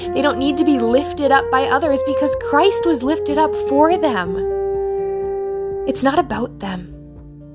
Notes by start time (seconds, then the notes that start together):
0.00 F4
1.23 A#4
1.83 C5
2.41 A#4
3.02 G#4
4.23 G4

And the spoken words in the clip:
They don't need to be lifted up by others because Christ was lifted up for them. It's not about them.